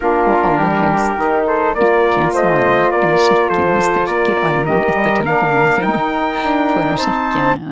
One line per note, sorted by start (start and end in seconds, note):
0.00 0.57 A#3
0.00 1.16 D4
0.00 0.58 F4
0.00 1.45 A#4
0.57 1.15 G3
0.57 1.45 G4
1.16 1.74 D#3
1.16 1.74 D#4
1.46 1.76 A4
1.46 1.74 C5
1.74 2.32 A#3
1.74 4.65 F4
1.74 2.33 A#4
1.74 2.32 D5
2.32 2.91 A3
2.32 2.91 C5
2.32 2.91 D#5
2.91 3.49 A#3
2.91 3.49 A#4
2.91 3.49 D5
3.49 4.07 F3
3.49 4.07 A4
3.49 4.06 C5
4.06 4.66 A#3
4.06 6.97 A#4
4.06 4.64 D5
4.65 4.94 D#3
4.65 5.23 G4
4.65 5.23 D#5
4.94 5.23 G3
5.24 5.79 A#3
5.24 5.79 D4
5.24 5.82 F5
5.79 7.54 D#4
5.79 6.38 D#4
5.79 6.98 G5
6.43 7.00 D4
6.97 7.56 C4
6.97 7.55 C5
6.97 7.56 A5